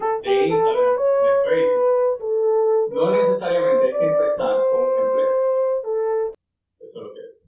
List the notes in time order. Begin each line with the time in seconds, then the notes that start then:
0.00 A4
0.25 G4
0.50 A4
0.73 B4
0.97 C#5
1.46 B4
2.20 A4
2.90 B4
3.43 C5
3.91 D5
4.38 C5
5.84 A4